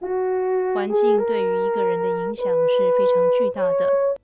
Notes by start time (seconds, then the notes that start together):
0.01 F#4
0.89 G#4
1.18 A#4
2.38 B4
3.55 C#5